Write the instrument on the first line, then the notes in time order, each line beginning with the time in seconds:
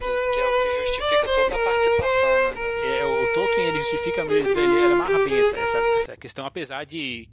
violin
0.00 B4
0.99 D5
1.25 C5
1.52 A#4
2.01 C5
2.55 A#4
4.27 G#4
4.43 G4
4.54 F4
5.06 G4
5.29 G#4
5.54 A#4